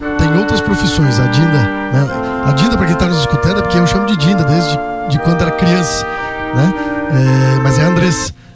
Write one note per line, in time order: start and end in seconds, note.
0.00 1.00 D3
0.00 2.03 D4
0.00 1.00 F#4
0.00 1.04 A4
1.00 2.05 G3
1.00 2.04 G4
1.00 2.08 A#4
2.04 3.11 C4
2.04 5.13 F4
2.04 3.09 C5
2.11 3.09 A3
3.09 4.13 A#3
3.09 6.20 A#3
3.09 4.10 D5
4.10 5.15 D3
4.10 5.13 F5
5.13 6.19 D#3
5.13 7.20 G4
5.13 6.17 D#5
6.17 6.71 D#4
6.17 8.27 D#4
6.17 7.21 A#4
6.73 7.22 D4
7.22 8.26 C4
7.22 8.27 A4
7.22 8.27 C5